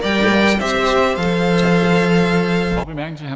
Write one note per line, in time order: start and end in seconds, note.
0.00 0.60 G3
0.00 0.57 A#4
0.00 0.57 D5
0.00 0.59 G5
0.58 1.16 C4
0.58 1.17 G4
0.58 2.83 C5
0.58 1.15 E5
1.15 2.83 F3
1.15 2.83 A4
1.15 2.83 F5